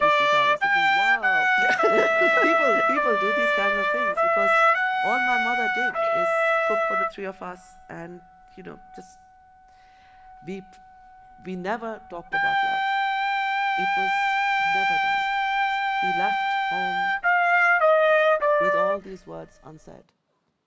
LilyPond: \new Staff \with { instrumentName = "trumpet" } { \time 4/4 \tempo 4 = 101 d''4 g''4 fis''4 e''4~ | e''4 d''2 e''4 | fis''2 e''2 | fis''1~ |
fis''1~ | fis''8. g''2.~ g''16~ | g''1~ | g''4 f''4 dis''4 d''4 | }